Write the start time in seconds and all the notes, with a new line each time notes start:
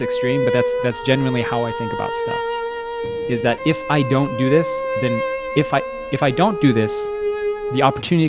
0.00 B4
0.90 A#4
3.57 C5
6.28 G#4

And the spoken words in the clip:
extreme, but that's that's genuinely how I think about stuff. Is that if I don't do this, then if I if I don't do this, the opportunity